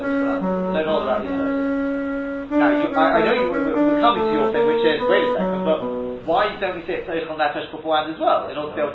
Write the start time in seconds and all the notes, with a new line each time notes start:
0.00 C#4
0.40 F#3
0.87 G#3
1.23 C#4
2.49 D4
2.90 C#4
3.12 A3
3.35 B3
3.50 C#4
3.73 D4
4.13 A3
4.52 A#3
4.98 B3
5.37 F#3
5.77 B2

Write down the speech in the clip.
Don't hold that. Now, you, I, I know you, we're, we're coming to your thing, which is, wait a second, but why don't we say it's Eichel Nefesh beforehand as well, in order to be able